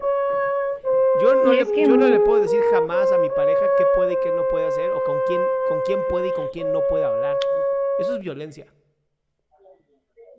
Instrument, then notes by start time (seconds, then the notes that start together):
horn
0.00 C#5
0.83 C5
1.64 G#4
2.46 A#4
2.90 C5
3.29 C#5
4.09 C5
6.58 C#5